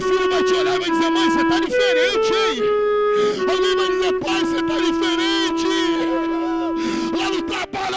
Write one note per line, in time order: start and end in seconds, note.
0.00 0.83 F#4
0.86 1.69 E4
1.69 2.11 B4
2.12 2.54 A4
2.55 3.35 G#4
3.35 4.20 F#4
4.24 7.58 E4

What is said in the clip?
filho vai te olhar e vai dizer: Mãe, você está diferente, hein? Alguém vai dizer: Pai, você está diferente. Lá no trabalho